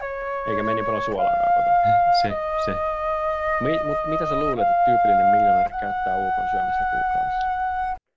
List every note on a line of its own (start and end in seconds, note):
0.00 1.13 C#5
1.16 2.28 F5
2.28 4.55 D#5
4.55 5.68 F5
5.70 7.97 F#5